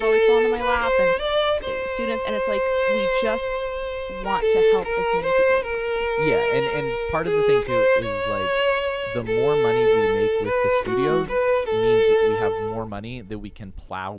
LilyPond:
\new Staff \with { instrumentName = "violin" } { \time 4/4 \tempo 4 = 149 a'4. b'8 c''4 d''4 | c''1~ | c''2~ c''8 ais'8 a'4 | ais'4 c''4 ais'2~ |
ais'2 gis'4 c''4 | cis''2. a'4~ | a'2 b'4 fis'4 | b'4 a'2. | }